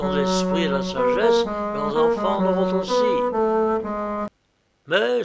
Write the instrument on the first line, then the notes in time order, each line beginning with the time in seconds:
bassoon
0.01 F#3
0.95 B3
1.21 A#3
1.45 G#3
1.94 A#3
2.15 G#3
2.37 F#3
2.87 B3
3.31 A3
3.83 G#3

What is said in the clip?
ont l'esprit et la sagesse, leurs enfants en auront aussi. Mais